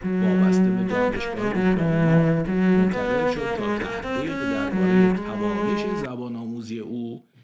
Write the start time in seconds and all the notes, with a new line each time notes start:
0.03 F#3
0.89 B3
1.15 A#3
1.37 G#3
1.55 F#3
1.77 E3
2.47 F#3
2.92 B3
3.36 A#3
3.58 G#3
3.82 A#3
4.03 C4
4.28 C#4
4.71 F#3
5.15 G#3